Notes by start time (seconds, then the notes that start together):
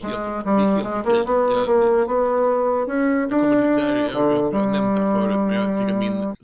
0.02 G#3
0.44 G3
0.83 G#3
1.04 A#3
1.25 B3
1.66 A#3
2.06 B3
2.87 C#4
3.30 D4
4.12 D3
4.51 G3